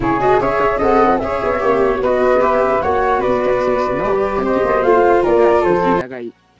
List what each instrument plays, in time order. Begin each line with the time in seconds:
0.00 tuba C#3, viola E4, flute G#4 C#5
0.20 viola F#4, flute D#5
0.40 tuba C#4, viola G#4, flute C#5 E5
0.77 tuba C4, viola A4, flute D#5 F#5
1.18 tuba C#4, viola G#4, flute E5
1.24 flute C#5
1.43 tuba B3
1.58 tuba A#3, viola G4
1.98 tuba B3, viola F#4, flute B4 D#5
2.40 viola G4, flute E5
2.82 tuba A#3, viola F#4, flute C#5 F#5
3.20 tuba B3, flute B4 D5
4.04 tuba G3, viola G4
4.40 tuba C4, flute C5 D#5
4.64 tuba A#3
4.83 tuba A3, viola F4, flute F5
5.23 tuba A#3, flute A#4 D5
5.60 tuba F3, flute A4 C5
5.83 viola C4
5.94 viola F4